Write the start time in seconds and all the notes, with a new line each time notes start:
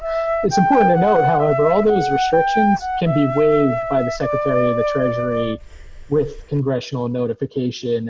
0.00 E5
0.50 G5
0.94 F#5
1.38 E5
1.87 F#5
2.31 G5
2.79 F#5
3.04 E5
4.20 D5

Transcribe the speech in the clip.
It's important to note, however, all those restrictions can be waived by the Secretary of the Treasury with congressional notification.